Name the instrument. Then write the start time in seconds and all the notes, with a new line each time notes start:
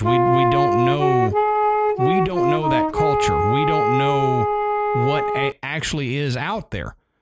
saxophone
0.02 F4
0.96 F#4
1.31 G#4
1.94 F#4
2.31 F4
2.59 D#4
2.93 G#4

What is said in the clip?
We, we don't know, we don't know that culture. We don't know what a- actually is out there.